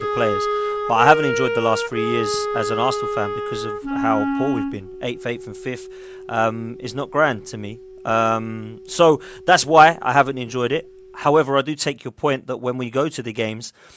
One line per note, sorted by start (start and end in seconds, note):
0.00 0.94 G#4
0.95 1.90 A#4
1.91 3.82 G#4
3.82 4.76 C#4
4.76 11.41 F#4